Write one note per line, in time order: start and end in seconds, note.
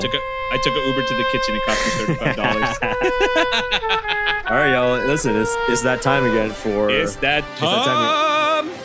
0.00 2.38 C5
2.38 2.78 C#5
2.81 3.81 B4
3.81 4.01 A4
4.02 4.43 G#4
4.44 4.81 F#4
4.81 5.21 B4
5.24 6.04 A#4
6.04 6.44 B4